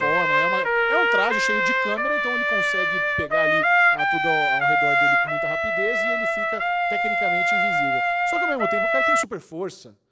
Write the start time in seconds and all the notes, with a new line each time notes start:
0.00 C5
0.64 A#4
1.29 C5
1.96 D5
3.30 D#5
3.63 F5
3.98 G5
4.61 F5
5.27 E5
6.59 F5
8.58 E5